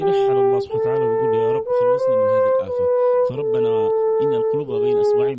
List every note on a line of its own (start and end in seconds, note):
0.00 0.66 G4
0.69 1.65 A4
1.65 1.98 B4
1.98 2.64 C5
2.66 3.33 B4
3.34 4.66 A4
4.66 5.33 G#4